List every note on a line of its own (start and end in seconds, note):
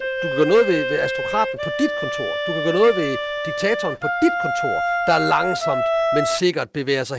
0.00 1.57 C5
1.57 3.97 D5
4.00 5.60 F5
5.60 6.40 E5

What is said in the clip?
Du kan gøre noget ved, ved astrokraten på dit kontor. Du kan gøre noget ved diktatoren på dit kontor, der langsomt, men sikkert bevæger sig